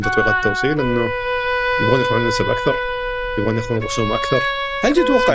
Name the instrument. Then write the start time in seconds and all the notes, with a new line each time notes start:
oboe
0.02 F#4
0.77 B4
3.80 C#5
4.96 B4